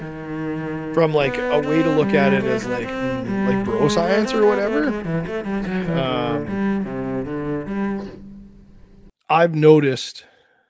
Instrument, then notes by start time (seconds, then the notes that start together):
cello
0.00 D#3
1.24 B3
1.63 C4
2.00 G3
2.41 A3
2.62 B3
2.83 C4
3.27 G3
3.65 G#3
4.04 A3
4.24 C4
4.42 B3
4.63 A3
4.85 G#3
5.04 E3
5.26 A3
5.44 G3
5.66 F#3
5.85 E3
6.06 D3
6.47 G3
6.85 C3
7.25 D3
7.65 G3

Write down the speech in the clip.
from like a way to look at it as like mm, like bro science or whatever, um, I've noticed